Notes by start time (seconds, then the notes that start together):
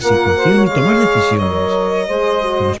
0.00 A#3 F4 A#4 F#5
0.34 F#4 C5
0.54 C#5
0.65 G#3 G#4 F5
1.38 F#3 A#4 D#5
2.06 G#3 G#4 C5
2.41 F#4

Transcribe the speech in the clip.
situación y tomar decisiones que nos